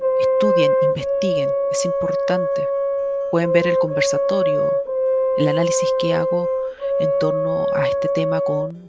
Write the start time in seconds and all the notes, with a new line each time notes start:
0.00 C5
0.97 C#5
3.40 C5
3.88 C#5
4.85 C5
6.78 C#5